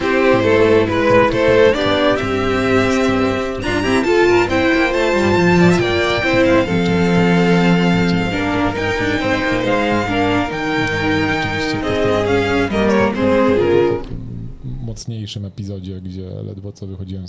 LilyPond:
<<
  \new Staff \with { instrumentName = "violin" } { \time 4/4 \tempo 4 = 137 c''2 b'4 c''4 | d''4 e''2.~ | e''16 ais''4 a''4 g''4 a''8.~ | a''4~ a''16 g''4. f''4~ f''16~ |
f''1 | g''2 f''2 | g''2. dis''4 | f''4 dis''8 cis''8 c''4 ais'4 | }
  \new Staff \with { instrumentName = "violin" } { \time 4/4 g'4 a'4 b'4 a'4 | g'1~ | g'16 f'8 g'8 a'8 ais'8 c''4.~ c''16~ | c''8. d''16 e''16 d''4 c''4 a'8.~ |
a'2. ais'4~ | ais'4 c''2 ais'4~ | ais'2. gis'4~ | gis'4 ais'4 gis'2 | }
  \new Staff \with { instrumentName = "viola" } { \time 4/4 e'1 | d'4 c'2.~ | c'16 d'8 c'8 f'4 e'4 f'8.~ | f'2~ f'16 e'4 c'8.~ |
c'2. d'4 | dis'2. d'4 | dis'1 | cis'4 ais4 c'4 f'4 | }
  \new Staff \with { instrumentName = "cello" } { \time 4/4 c'4 a4 gis4 a4 | b4 c'2.~ | c'16 d'8 e'8 f'4 c'8 ais8 a8 g16~ | g16 f4 ais4 c'4 f8.~ |
f2. ais4 | dis'8 d'8 c'8 ais8 gis4 ais4 | dis2. c'4 | cis'4 g4 gis4 cis4 | }
>>